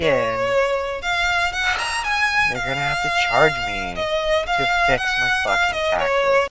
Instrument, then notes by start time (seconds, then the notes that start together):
violin
0.02 C#5
1.02 F5
1.52 F#5
1.78 A#5
2.04 G#5
2.54 F5
3.95 D#5
4.46 F5
4.97 F#5
5.47 F5
5.72 D#5
5.99 C#5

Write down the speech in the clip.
in and they're going to have to charge me to fix my fucking taxes.